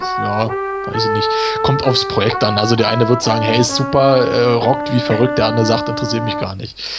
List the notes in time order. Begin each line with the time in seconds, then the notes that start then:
0.00 F#4
0.49 G4
0.93 A4
1.83 G4
2.32 F#4
2.79 E4
3.23 D4
3.68 C#4
4.61 D4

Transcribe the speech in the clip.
ja, weiß ich nicht. Kommt aufs Projekt an. Also der eine wird sagen, hey, ist super, äh, rockt wie verrückt, der andere sagt, interessiert mich gar nicht.